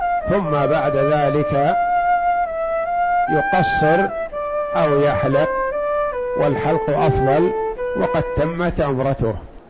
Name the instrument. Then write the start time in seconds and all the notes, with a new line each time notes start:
flute
0.00 F5
0.20 D#5
0.42 D5
1.64 F5
2.46 E5
2.85 F5
3.26 G5
4.08 E5
4.31 D5
5.31 C5
5.71 D5
6.12 B4
6.50 A4
6.94 G4
7.35 A4
7.76 B4